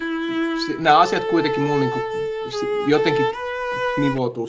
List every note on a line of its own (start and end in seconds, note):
0.00 0.82 E4
0.85 2.51 A4
2.51 2.92 G#4
2.92 3.33 A4
3.33 4.16 B4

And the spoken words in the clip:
nämä asiat kuitenkin mulla niin kuin, jotenkin nivoutuu